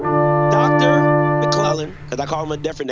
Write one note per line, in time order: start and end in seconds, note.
0.00 1.79 D3
0.00 1.76 D4
0.00 1.77 F4
0.00 1.80 D5